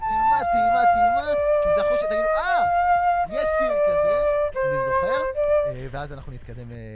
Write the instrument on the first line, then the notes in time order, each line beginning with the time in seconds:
flute
0.00 A5
0.39 F5
1.24 D5
2.00 D#5
2.45 F5
3.29 D#5
3.68 D5
4.54 C5
5.34 D5